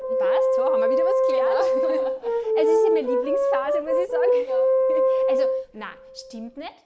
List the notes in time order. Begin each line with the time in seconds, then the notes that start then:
0.00 C5
2.23 A#4
2.43 A4
3.04 B4
3.23 C#5
3.64 D5
3.86 C5
4.09 B4
4.46 C5